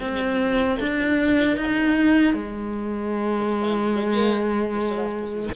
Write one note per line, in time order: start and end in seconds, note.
0.00 0.79 C4
0.80 1.56 D4
1.56 2.33 D#4
2.33 5.49 G#3